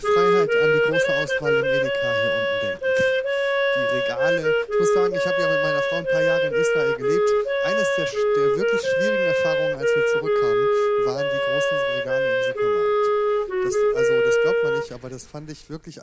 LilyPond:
\new Staff \with { instrumentName = "clarinet" } { \time 4/4 \tempo 4 = 129 gis'4 ais'4 c''16 cis''8 c''16 ais'8 c''8 | cis''2 c''4 cis''4~ | cis''4 c''8 ais'8 gis'4 cis''4~ | cis''4 c''4 ais'4 gis'4 |
cis''4. gis'4 ais'8 c''4~ | c''4 ais'4 gis'2 | cis''2 c''4 gis'4~ | gis'4 fis'8 gis'8 ais'2 | }